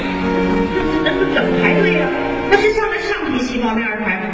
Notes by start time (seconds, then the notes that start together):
0.00 F#3 C#4 A#4
0.71 D#3 D#4 F#4
1.07 C#4
1.37 F3 C4 F4 A4
1.74 C#4
1.91 D#4
2.07 A#2 C#4 A#4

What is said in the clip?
啊，那那不整排队呀、它是像那上皮细胞那样排吗？